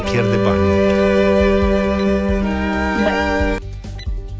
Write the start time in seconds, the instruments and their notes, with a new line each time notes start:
0.00 cello G3, viola G4, violin B4 D5
2.42 viola D#4, violin A#4 G5
2.99 viola D4